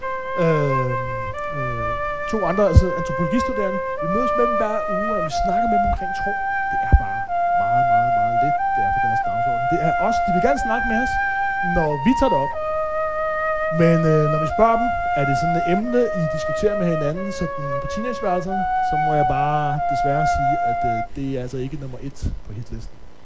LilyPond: \new Staff \with { instrumentName = "flute" } { \time 4/4 \tempo 4 = 91 c''2 d''2 | c''2 d''4 dis''4 | f''4 g''2 f''4~ | f''4 g''4 f''2 |
g''2 ais''4 dis''4~ | dis''2 f''2 | dis''2 cis''2 | fis''2 f''2 | }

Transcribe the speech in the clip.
øh, øh, to andre altså antropologistuderende, vi mødes med dem hver uge, når vi snakker med dem omkring tro, det er bare meget, meget, meget lidt, det er på deres dagsorden. Det er os, de vil gerne snakke med os, når vi tager det op. Men øh, når vi spørger dem, er det sådan et emne, I diskuterer med hinanden sådan på teenageværelserne, så må jeg bare desværre sige, at øh, det er altså ikke nummer et på hitlisten.